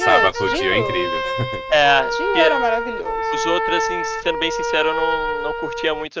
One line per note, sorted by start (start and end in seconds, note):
0.00 0.29 A4
0.33 0.57 A#4
0.57 1.78 C5
1.82 3.03 A#4
3.04 4.24 A4
4.24 6.06 A#4